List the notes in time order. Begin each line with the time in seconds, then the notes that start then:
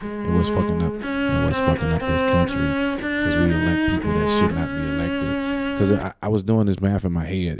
0.01 G#3
1.02 C#4
1.51 C4
1.76 A#3
2.00 C4
2.48 C#4
3.01 D4
3.49 D#4
4.03 G#3
4.50 C#4